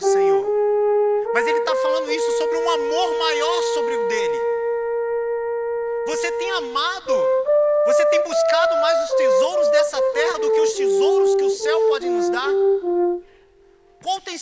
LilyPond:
\new Staff \with { instrumentName = "horn" } { \time 4/4 \tempo 4 = 145 g'4 gis'2 ais'4 | c''4 ais'2.~ | ais'1~ | ais'1~ |
ais'4 c''4 d''2 | e''2 c''4 d''4 | c''8 ais'8 a'4 g'2 | a'4 f'4 g'4 f'4 | }